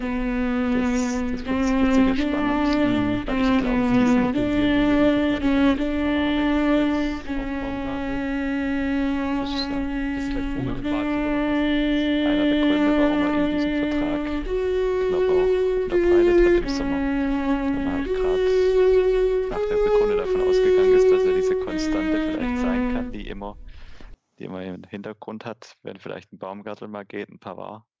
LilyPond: \new Staff \with { instrumentName = "viola" } { \time 4/4 \tempo 4 = 83 b2 c'4 d'4~ | d'8 c'8 b4 d'4. cis'8 | d'2 cis'2~ | cis'2. d'4~ |
d'1 | fis'2 f'4 cis'4~ | cis'4 fis'2 gis'4 | fis'2 dis'4 b4 | }